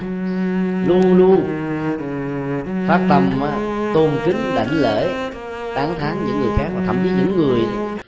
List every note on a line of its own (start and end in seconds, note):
0.00 1.33 F#3
1.34 1.99 D#3
1.99 2.65 C#3
2.65 3.31 F#3
3.32 3.98 G#3
3.98 4.31 A#3
4.31 4.64 C4
4.64 4.98 C#4
5.01 5.32 C4
5.32 5.99 A#3
6.02 6.66 G#3
6.66 7.30 F#3
7.30 7.97 G#3